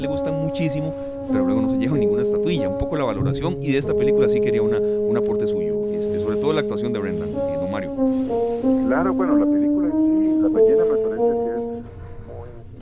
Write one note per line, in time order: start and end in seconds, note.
0.00 1.27 C#4
1.27 1.91 C4
1.92 2.55 G#3
2.55 3.19 C#4
3.19 3.83 C#3
3.83 7.32 G#3
7.32 7.96 C#4
7.96 8.28 C4
8.29 8.61 A#3
8.62 9.26 C4
9.26 9.88 D4
9.88 10.52 D#4
10.53 11.16 A3
11.16 11.80 A#3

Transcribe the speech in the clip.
le gustan muchísimo, pero luego no se llevan ninguna estatuilla, un poco la valoración, y de esta película sí quería una, un aporte suyo, este, sobre todo la actuación de Brendan, eh, don Mario. Claro, bueno, la película en sí, La ballena me parece que es muy,